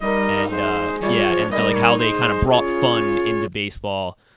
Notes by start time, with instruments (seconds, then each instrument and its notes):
0.00 bassoon G3, viola D#4, horn A#4, trumpet D#5
0.48 bassoon G#3, horn G#4, trumpet C5
1.00 bassoon G3, viola F4, trumpet C#5
1.28 bassoon F3
1.49 bassoon G3, viola D#4, horn A#4, trumpet D#5
1.73 trumpet C#5
1.98 bassoon G#3, horn G#4, trumpet C5
2.50 bassoon C#3, viola F4, trumpet C#5